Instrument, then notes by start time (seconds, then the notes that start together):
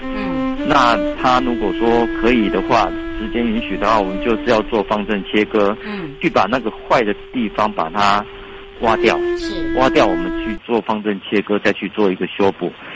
viola
0.00 C4
0.57 D4
1.17 E4
3.53 D4
4.71 G4
8.82 F4
9.41 E4